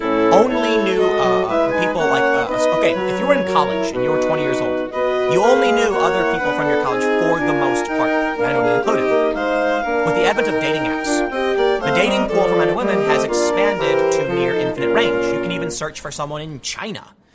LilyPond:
<<
  \new Staff \with { instrumentName = "clarinet" } { \time 4/4 \tempo 4 = 122 a'4 cis''4 dis''4 e''8 gis''8 | fis''4 dis''4 cis''2 | b'2 dis''4 f''4 | fis''2 gis''2 |
g''4 f''4 dis''4 f''4~ | f''4 g''2. | f''8 dis''8 d''4 dis''4 d''4 | c''2 ais'2 | }
  \new Staff \with { instrumentName = "violin" } { \time 4/4 e'4 a'2 b'4 | cis''4 b'2 ais'4 | fis'2 b'2 | cis''4 b'8 a'8 gis'4 ais'4~ |
ais'4. gis'8 g'4 c''4 | ais'2. dis''8 d''8 | c''8 ais'8 a'4 g'4 f'8 ais'8~ | ais'4 a'4 f'2 | }
  \new Staff \with { instrumentName = "horn" } { \time 4/4 cis'4 e'4 fis'4 e'8 dis'8 | cis'4 dis'8 e'8 fis'8 cis'8 fis'8 e'8 | dis'2 fis'4 gis'4 | fis'8 e'8 d'4 dis'4 f'4 |
dis'4 d'4 dis'2 | d'4 dis'4. f'8 g'4 | c'4 f'4 ais8 c'8 d'4 | g'4 f'8 dis'8 cis'2 | }
  \new Staff \with { instrumentName = "bassoon" } { \time 4/4 a,4 a4 gis8 fis8 gis4 | ais4 b4 fis2 | b,2 b4 ais8 gis8 | ais4 b4 c'4 d'4 |
dis'4 ais4 c'8 ais8 gis4 | ais4 dis4 dis'8 d'8 c'8 ais8 | a8 g8 f4 g8 a8 ais4 | e4 f4 ais,2 | }
>>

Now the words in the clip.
only knew uh, uh, the people like, uh, okay, if you were in college and you were 20 years old, you only knew other people from your college for the most part, men and women included. With the advent of dating apps, the dating pool for men and women has expanded to near infinite range. You can even search for someone in China.